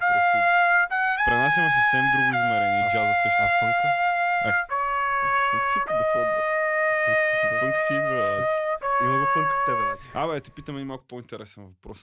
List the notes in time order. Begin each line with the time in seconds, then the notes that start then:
0.00 F5
0.90 F#5
1.17 G#5
2.32 F5
4.69 C#5
5.87 D#5
8.81 C#5